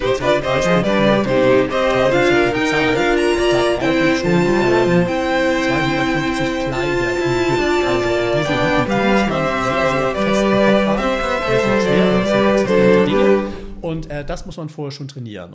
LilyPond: <<
  \new Staff \with { instrumentName = "violin" } { \time 4/4 \tempo 4 = 142 c''8 d''8 dis''4 d''4 c''4 | dis''4 f''4 g''4 f''8 ais''8~ | ais''4 g''4 a''2 | g''1 |
a''1 | g''4 f''4 e''2 | d''2 e''2 | d''2 c''4 b'4 | }
  \new Staff \with { instrumentName = "violin" } { \time 4/4 g'8 b'8 c''4 b'4 g'4 | c''4. ais'2~ ais'8 | d''4 c''2.~ | c''1~ |
c''2 d''2~ | d''4 b'4 c''2 | b'2 c''2~ | c''4 b'4 a'4 g'4 | }
  \new Staff \with { instrumentName = "viola" } { \time 4/4 dis'8 f'8 g'8 gis'8 d'8 g'8 dis'4 | g'4 f'4 dis'4 f'4~ | f'4 e'4 f'2 | e'1 |
f'1 | d'4 g'2.~ | g'2. a'4~ | a'4 g'4 d'2 | }
  \new Staff \with { instrumentName = "cello" } { \time 4/4 dis'8 d'8 c'8 f8 g4 c4 | c'4 d'4 dis'4 d'4 | ais4 c'4 f8 g8 a8 f8 | c'1 |
f'4 e'4 d'8 c'8 ais4 | b4 g4 c'2 | g2 c'8 b8 a8 g8 | fis4 g4 fis4 g4 | }
>>